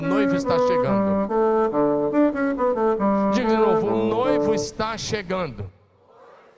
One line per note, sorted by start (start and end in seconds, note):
0.00 0.42 C#4
0.43 0.85 B3
0.86 1.28 G3
1.28 1.70 A3
1.71 2.11 D3
2.11 2.32 D4
2.33 2.54 C#4
2.57 2.74 B3
2.74 2.95 A3
2.99 3.41 G3
3.41 3.82 A3
3.82 4.23 A2
4.23 4.65 D3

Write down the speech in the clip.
o noivo está chegando. Diga de novo: o noivo está chegando.